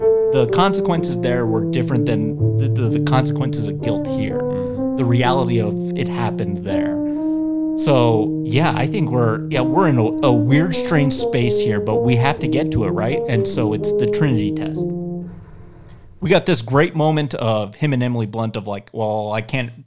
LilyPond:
\new Staff \with { instrumentName = "tuba" } { \time 4/4 \tempo 4 = 126 a4 g4 f4 e4 | d4 a,4 d2 | d'8 c'8 b4 c'4 f4~ | f2 d'4 dis'4~ |
dis'4 dis2. | dis'4. d'8 c'8 b8 c'8 ais8 | gis4 ais4 dis4 f8 ais8 | g8 dis8 gis4 dis4 f4 | }